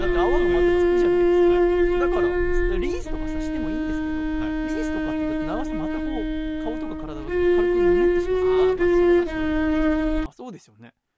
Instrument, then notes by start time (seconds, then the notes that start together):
viola
0.00 F4
3.05 D#4
7.27 F4
8.25 F#4
8.78 F4
9.26 D#4